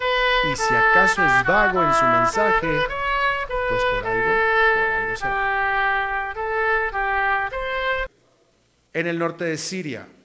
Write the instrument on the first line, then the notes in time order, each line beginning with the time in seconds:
oboe
0.00 B4
0.58 A4
1.16 G4
1.43 F#4
1.74 E4
2.33 A4
2.61 B4
2.88 C#5
3.49 B4
4.03 A4
5.20 G4
6.35 A4
6.92 G4
7.51 C5